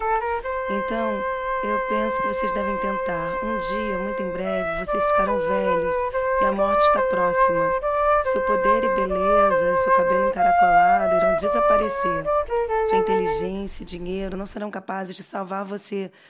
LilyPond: \new Staff \with { instrumentName = "flute" } { \time 4/4 \tempo 4 = 142 a'8 ais'8 c''2.~ | c''1~ | c''2~ c''8 e''4 d''8~ | d''8 b'2 c''4 d''8~ |
d''8 c''2 d''4 c''8~ | c''4. d''4 c''4.~ | c''8 f''4. e''4 d''4 | cis''4 d''8 ais'8 a'2 | }